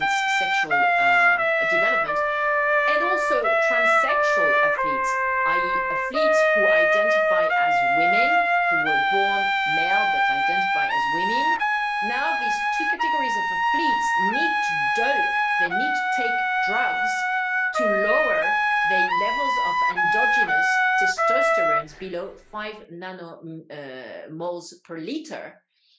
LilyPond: \new Staff \with { instrumentName = "trumpet" } { \time 4/4 \tempo 4 = 88 g''4 f''4 e''4 d''4~ | d''4 e''4 d''4 c''4~ | c''4 dis''2 f''4~ | f''4 g''2. |
ais''4 gis''2 ais''4~ | ais''4 gis''2 fis''4~ | fis''2 dis''4 gis''4 | b''4~ b''16 gis''8. fis''4 e''4 | }